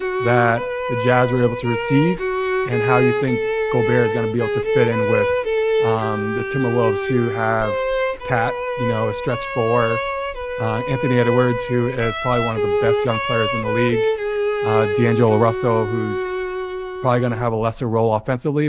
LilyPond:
\new Staff \with { instrumentName = "violin" } { \time 4/4 \tempo 4 = 110 fis'4 b'2 ais'4 | fis'4 gis'4 a'2 | gis'8 a'8 b'4 a'4 g'4~ | g'2 c''4 b'4~ |
b'4 cis''2 b'4~ | b'2 e''4 gis'4 | cis''4 b'8 a'8 gis'2 | fis'1 | }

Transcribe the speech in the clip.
that the Jazz were able to receive and how you think Gobert is going to be able to fit in with um, the Timberwolves, who have Pat, you know, a stretch four, uh, Anthony Edwards, who is probably one of the best young players in the league, uh, D'Angelo Russell, who's probably going to have a lesser role offensively,